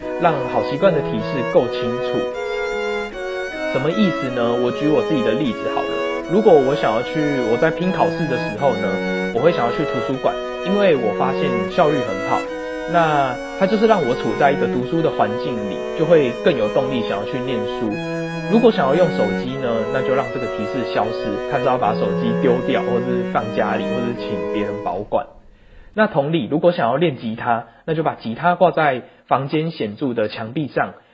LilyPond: <<
  \new Staff \with { instrumentName = "violin" } { \time 4/4 \tempo 4 = 77 b'4. cis''8 dis''4 f''4 | fis''4 e''8 dis''4. cis''4 | fis''2 gis''4 fis''4 | e''4 dis''4 cis''4 dis''8 e''8 |
fis''2. dis''4~ | dis''2. gis''4 | fis''4 e''2 dis''4 | cis''2 dis''4 b'4 | }
  \new Staff \with { instrumentName = "horn" } { \time 4/4 fis'4 gis'8 ais'8 b'2 | cis''8 dis''8 cis''4. c''8 gis'4 | cis''4 b'2 ais'4 | b'8 cis''8 dis''8 b'8 ais'4 b'4~ |
b'4 cis''4 ais'4 b'4~ | b'1 | ais'4 b'4 cis''4. b'8~ | b'2 ais'4 gis'4 | }
  \new Staff \with { instrumentName = "horn" } { \time 4/4 dis'4 e'4 fis'4 gis'4 | fis'8 dis'8 e'8 fis'8 gis'4 e'4~ | e'4 dis'4 e'8 dis'8 cis'4 | gis'4 fis'2~ fis'8 e'8 |
dis'4 cis'4 fis'2~ | fis'4 gis'4 fis'4 e'8 dis'8 | cis'4 gis'4 fis'2 | gis'4 fis'4 dis'2 | }
  \new Staff \with { instrumentName = "cello" } { \time 4/4 b4 e4 b4 ais8 gis8 | ais8 c'8 cis'4 gis4 cis'8 b8 | ais4 b4 e4 fis4 | gis8 ais8 b4 fis4 b8 cis'8 |
dis'4 ais4 gis8 fis8 b4 | a4 gis4 b4 e4 | fis4 gis4 ais4 b4 | f4 fis4 g4 gis4 | }
>>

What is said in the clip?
让好习惯的提示够清楚。什么意思呢？我举我自己的例子好了。如果我想要去，我在拼考试的时候呢，我会想要去图书馆，因为我发现效率很好。那它就是让我处在一个读书的环境里，就会更有动力想要去念书。如果想要用手机呢，那就让这个提示消失，看是要把手机丢掉，或者是放家里，或者是请别人保管。那同理，如果想要练吉他，那就把吉他挂在房间显著的墙壁上。